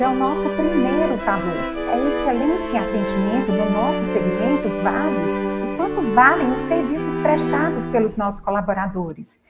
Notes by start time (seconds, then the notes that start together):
0.00 G3 G4 B4 D5
0.58 F4
1.17 C4 E4 E5
1.73 B3 G#4 D5
2.31 A3 A4 C5
2.88 G3
3.46 F#3 D4 D5
4.05 C5
4.63 G3 G4 B4
5.74 D3 F#4 A4
6.37 C4
6.94 E3 B3 E4 G4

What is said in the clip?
é o nosso primeiro valor. É excelência em atendimento no nosso segmento vale o quanto valem os serviços prestados pelos nossos colaboradores.